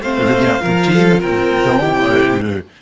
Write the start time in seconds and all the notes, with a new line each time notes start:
0.00 A3 C4 C5 F5
0.59 F3 F4 A#4
0.92 A4
1.20 C4 A#4 G5
1.79 C3 E4 G4